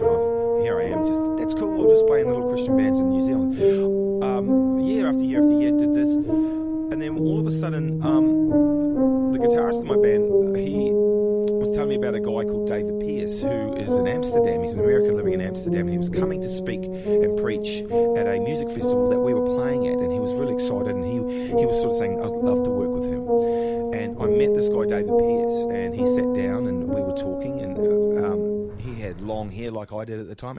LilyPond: \new Staff \with { instrumentName = "tuba" } { \time 4/4 \tempo 4 = 67 ais4 dis'4 a8 b8 c'4 | g4 c'4 d'4 dis'4 | dis4 dis'8 d'8 c'8 ais8 gis8 g8 | gis2. cis'8 b8 |
ais8 gis8 fis8 f8 fis4 gis4 | ais4 b2. | ais4 b4 ais4 gis4 | ais4 b4 cis'4 gis4 | }